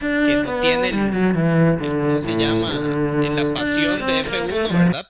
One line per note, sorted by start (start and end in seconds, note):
0.01 0.45 D4
0.45 0.90 B3
0.92 1.13 G3
1.13 1.34 F#3
1.34 1.79 E3
1.79 2.23 D3
2.23 2.67 A2
2.72 3.57 D3
3.57 4.00 D4
4.00 4.23 C4
4.27 4.49 A#3
4.50 4.69 A3
4.69 4.92 F3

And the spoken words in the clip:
que no tiene el, el cómo se llama, eh, la pasión de F1, ¿verdad?